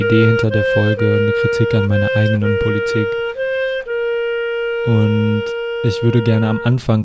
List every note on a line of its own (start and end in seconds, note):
0.00 0.46 A#4
0.49 0.97 C5
0.97 1.89 A#4
1.89 2.37 C5
2.41 3.35 A#4
3.35 3.83 C5
3.86 6.73 A#4